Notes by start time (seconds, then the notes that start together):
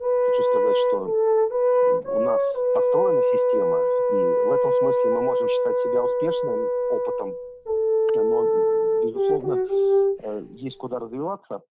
0.00 B4
1.04 A4
1.50 B4
2.04 C#5
2.54 B4
7.65 A4
9.14 G4
9.43 F#4
9.68 G4